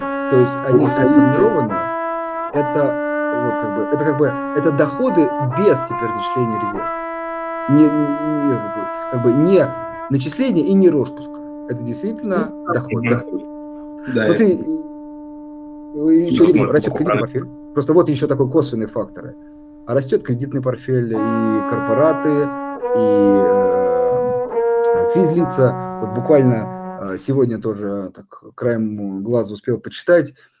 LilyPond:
\new Staff \with { instrumentName = "trombone" } { \time 4/4 \tempo 4 = 71 cis'4 d'4 e'4 d'4~ | d'4 cis'4 d'8 e'8 f'4 | e'1 | d'1~ |
d'1~ | d'1~ | d'4 cis'2 b4~ | b4 ais4 fis2 | }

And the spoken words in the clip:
То есть они сформированы, это вот как бы, это как бы, это доходы без теперь начисления резервов не, не, как, бы, как бы не начисление и не распуска. Это действительно доход. доход. Да, Но ты еще видимо, растет кредитный портфель. Просто вот еще такой косвенный фактор. А растет кредитный портфель и корпораты, и э, физлица. Вот буквально э, сегодня тоже так краем глаза успел почитать.